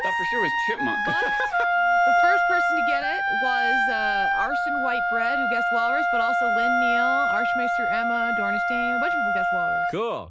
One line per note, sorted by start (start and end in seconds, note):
0.00 0.75 A#5
0.76 1.51 G#5
1.51 3.00 F5
3.00 4.48 G5
4.48 9.92 F5